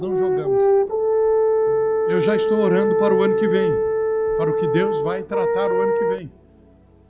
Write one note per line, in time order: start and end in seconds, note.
0.00 0.43 F#4
0.43 0.87 G4
0.89 5.30 A4
5.30 6.18 A#4